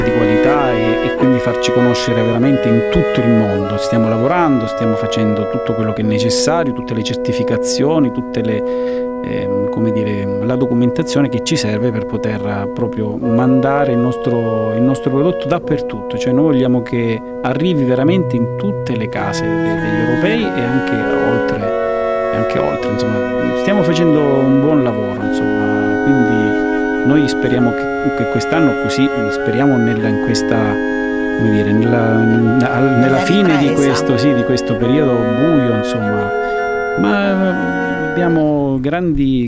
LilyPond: <<
  \new Staff \with { instrumentName = "clarinet" } { \time 4/4 \tempo 4 = 50 b'8 cis''8 dis''4 b'4 e''4~ | e''4 dis''2.~ | dis''2. cis''4~ | cis''4 dis''2. |
gis''4 fis''4 e''4 dis''4~ | dis''4 fis''2 f''4~ | f''8 fis''8 gis''4. fis''8 f''4 | cis''4 dis''4 f''4 fis''4 | }
  \new Staff \with { instrumentName = "horn" } { \time 4/4 fis'4 b'4 dis''4 cis''4~ | cis''4 b'2.~ | b'2. cis''4~ | cis''4 b'2.~ |
b'4 ais'8 b'8 cis''4 b'4~ | b'4 gis'2.~ | gis'1 | fis'2 gis'4 ais'4 | }
  \new Staff \with { instrumentName = "cello" } { \time 4/4 dis'8 e'8 fis'4 gis'2 | fis'1~ | fis'1~ | fis'1 |
e'8 dis'8 cis'4 fis'2~ | fis'4 dis'2 cis'4~ | cis'4 dis'2 cis'4~ | cis'4 b2 cis'4 | }
  \new Staff \with { instrumentName = "tuba" } { \time 4/4 b2 gis4 cis'4 | ais4 b2.~ | b2. ais4~ | ais4 b2 b,4 |
e4 fis8 gis8 ais4 b4~ | b4 c'2 cis'4~ | cis'4 c'2 cis'4 | ais4 b4 gis4 ais4 | }
>>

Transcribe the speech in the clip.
di qualità e, e, quindi farci conoscere veramente in tutto il mondo. Stiamo lavorando, stiamo facendo tutto quello che è necessario, tutte le certificazioni, tutte le, eh, come dire, la documentazione che ci serve per poter proprio mandare il nostro, il nostro prodotto dappertutto. Cioè noi vogliamo che arrivi veramente in tutte le case de, degli europei e anche oltre e anche oltre. Insomma, stiamo facendo un buon lavoro, insomma, quindi noi speriamo che, che quest'anno così, speriamo nella, in questa, come dire, nella, nella, nella fine di questo, sì, di questo periodo buio, insomma, ma abbiamo grandi,